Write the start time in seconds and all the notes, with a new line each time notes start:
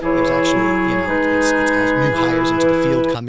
0.00 E3 E4 G#4 C#5
0.54 F#3
1.05 G#3 D#4 B4
2.10 E3 E4